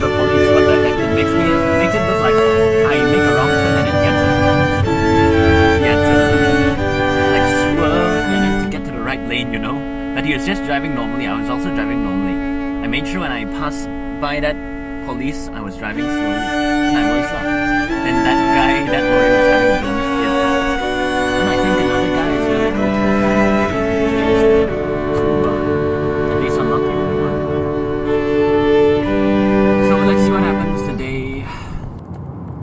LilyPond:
<<
  \new Staff \with { instrumentName = "violin" } { \time 4/4 \tempo 4 = 62 d''4 e''2 fis''4 | g''4 a''8 g''8 fis''4 g''4 | fis''4 e''2.~ | e''1~ |
e''8 fis''4. g''8 a''4 g''8~ | g''8 fis''2. e''8~ | e''4 d''2.~ | d''4 a'4 b'2 | }
  \new Staff \with { instrumentName = "violin" } { \time 4/4 a'4. b'8 cis''4 d''4~ | d''4 a'2 g'4 | a'1~ | a'1~ |
a'2.~ a'8 b'8~ | b'8 cis''4 fis'2 b'8~ | b'8 a'4 fis'2~ fis'8~ | fis'2 g'2 | }
  \new Staff \with { instrumentName = "viola" } { \time 4/4 fis'4 e'4 a'2 | d'4 e'4 d'8 cis'8 d'4~ | d'4 cis'2.~ | cis'1~ |
cis'8 d'2 e'4 d'8~ | d'8 cis'4 d'2~ d'8~ | d'8 cis'4 a2~ a8~ | a4 d'2. | }
  \new Staff \with { instrumentName = "cello" } { \time 4/4 d'4 cis'4 a4 d'8 cis'8 | b4 cis'4 d'4 b4 | a8 g8 a2.~ | a1~ |
a8 d'2 cis'4 b8~ | b8 ais4 b4. a8 g8~ | g8 a4 d2~ d8~ | d2 g2 | }
>>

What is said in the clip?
the police. What the heck? It makes me makes it look like I make a wrong turn and then he had to he had to like swerve and then to get to the right lane, you know? That he was just driving normally. I was also driving normally. I made sure when I passed by that police, I was driving slowly. And I was lah. Then that guy, that lorry was having his own fit. Then I think another guy is gonna go to the band today. He plays the tuba. At least I'm not the only one. So let's see what happens today.